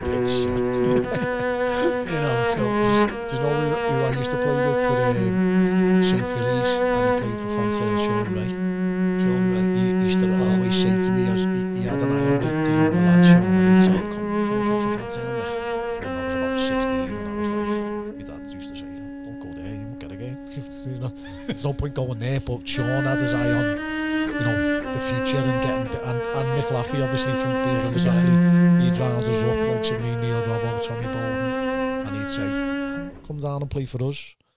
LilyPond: \new Staff \with { instrumentName = "cello" } { \time 4/4 \tempo 4 = 58 b,4 b4 ais8 gis8 ais4 | b4 fis4 b4 gis4 | fis2.~ fis8 cis8 | dis8 f8 fis8 gis4 ais4 c'8~ |
c'8 gis4 cis'2~ cis'8~ | cis'2 d'4 dis'8 d'8 | c'4 ais4 c'4 f4 | a4 ais4 c'4 cis'4 | }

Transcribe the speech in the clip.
pitch. Yeah. you know, so it was, Do you know who, who I used to play with for um, St. Phillies and he played for Fansale, Sean Ray? Sean Ray. He, he used to Oh. always say to me, as he, he had an eye on the, the younger lad, Sean, and he'd say, come come and play for Fansale, Mick. When I was about 16 and I was like, my dad used to say, don't go there, you won't get a game. You know, There's no point going there. But Sean had his eye on, you know, the future and getting, and, and Mick Laffey, obviously, from being from Yeah. exactly, he'd round us up, like some me, Neil Robbo, Tommy Bowden, and he'd say, come come down and play for us.